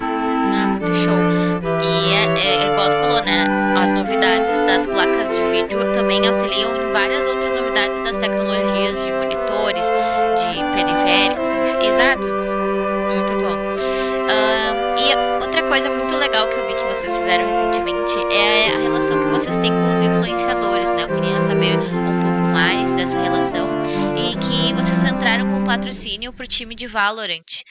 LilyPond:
<<
  \new Staff \with { instrumentName = "flute" } { \time 4/4 \tempo 4 = 74 a'4 d''4 e''4 f''4 | g''4 f''4 e''4 d''4 | e''2 d''4 e''4 | f''4 g''4 e''4 d''4~ |
d''4 e''4 f''4 e''4~ | e''4 f''4 d''4 c''4 | dis''4 d''4 c''8 ais'8 a'4 | g'4 f'4 e'4 d'4 | }
  \new Staff \with { instrumentName = "violin" } { \time 4/4 e'4 a'4 b'8 cis''8 d''4 | b'4 a'4 g'8 a'8 b'4 | c''2 b'4 c''4~ | c''4 d''4 c''4 b'4~ |
b'4 c''4 d''4 c''4~ | c''2 ais'4 g'4 | a'4 f'4 g'4 f'4~ | f'8 e'8 d'4 c'2 | }
  \new Staff \with { instrumentName = "clarinet" } { \time 4/4 c'4 d'4 g'4 a'4 | d'4 c'8 d'8 e'8 f'8 g'4~ | g'1 | a'4 d'4 e'8 f'8 g'4~ |
g'1~ | g'4 f'2 dis'8 d'8 | c'4 ais4 g4 c'4~ | c'8 ais8 a8 g16 f16 g2 | }
  \new Staff \with { instrumentName = "cello" } { \time 4/4 a8 g8 f4 e4 d4 | g4 a8 b8 c'4 g4 | c'2 g4 c'8 b8 | a4 b4 c'4 g4~ |
g4 c'4 b4 c'4 | ais4 a4 ais4 dis4 | f4 ais4 e4 f4 | c4 d4 e8 f8 g4 | }
>>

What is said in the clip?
Ah, muito show. E é, é, é igual tu falou, né? as novidades das placas de vídeo também auxiliam em várias outras novidades das tecnologias de monitores, Sim. de periféricos, exato. É muito bom. Um, e outra coisa muito legal que eu vi que vocês fizeram recentemente é a relação que vocês têm com os influenciadores, né? Eu queria saber um pouco mais dessa relação e que vocês entraram com patrocínio para o time de Valorant,